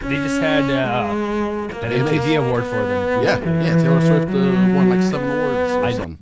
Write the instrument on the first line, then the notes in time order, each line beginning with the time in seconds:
cello
0.02 C#4
0.83 G#3
1.71 A#3
2.55 B3
3.44 E3
4.27 F#3
5.12 B3